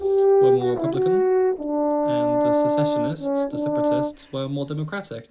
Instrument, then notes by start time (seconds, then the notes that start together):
horn
0.00 G4
0.60 F#4
0.77 E4
0.92 F#4
1.58 D4
3.18 C#4
3.51 D4